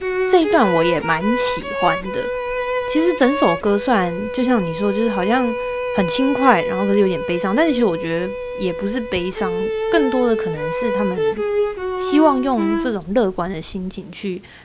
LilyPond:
\new Staff \with { instrumentName = "violin" } { \time 4/4 \tempo 4 = 148 fis'4 gis'8 b'4 ais'8 b'4 | cis''4 b'2. | cis''4 b'2.~ | b'1~ |
b'1~ | b'2. a'4~ | a'2 b'4. a'8 | gis'4 fis'2 e'4 | }